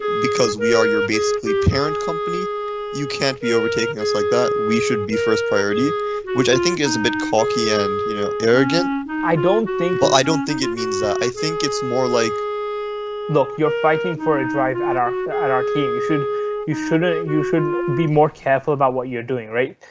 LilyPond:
\new Staff \with { instrumentName = "clarinet" } { \time 4/4 \tempo 4 = 106 gis'4 ais'4 gis'8 g'8 gis'4~ | gis'2 ais'4 gis'4~ | gis'4 ais'4 gis'4 fis'8 f'8 | dis'4 gis'2 cis'4 |
dis'8 f'8 fis'4 cis'8 dis'16 f'16 fis'4 | gis'1 | ais'4 dis'4 f'8 fis'8 gis'4~ | gis'4. dis'8 gis'8 fis'8 f'4 | }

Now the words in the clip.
because we are your basically parent company, you can't be overtaking us like that. We should be first priority, which I think is a bit cocky and you know arrogant. I don't think. But I don't think it means that. I think it's more like, look, you're fighting for a drive at our at our team. You should you shouldn't you should be more careful about what you're doing, right?